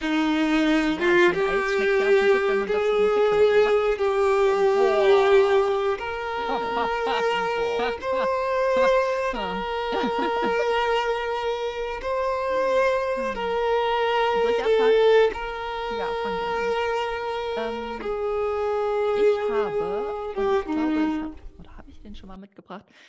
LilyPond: \new Staff \with { instrumentName = "violin" } { \time 4/4 \tempo 4 = 90 dis'4. f'8 g'2 | gis'2 g'2~ | g'4 ais'2. | c''2 ais'2~ |
ais'2 c''2 | ais'2 a'4 ais'4~ | ais'2. gis'4~ | gis'2~ gis'8 g'8 dis'4 | }